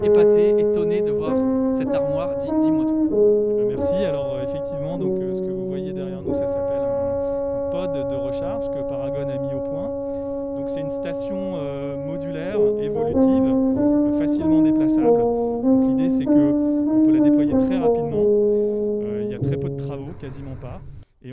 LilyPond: \new Staff \with { instrumentName = "tuba" } { \time 4/4 \tempo 4 = 96 gis2 c'4 cis'4 | dis'4 gis4 cis'2 | fis2 cis'2~ | cis'1~ |
cis'1 | gis8. ais16 c'4 d'4 dis'4 | ais4 c'4 d'4 dis'8 d'8 | c'8 ais8 gis2 cis4 | }